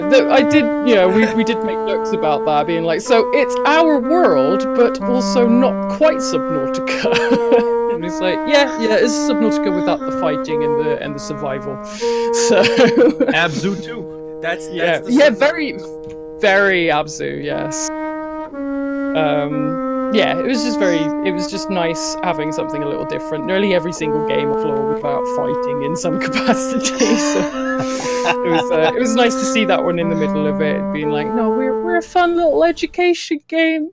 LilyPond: \new Staff \with { instrumentName = "bassoon" } { \time 4/4 \tempo 4 = 60 d'4 a2 b4 | c'4 g4 c'4 ais4 | dis'4 d'4 c'8 ais8 gis4 | ais4 dis2.~ |
dis4. dis'4 cis'4 c'8~ | c'8 d'4 dis'2~ dis'8 | a4 b4 c'4 d'8 c'8 | b4 c'4 g4 a4 | }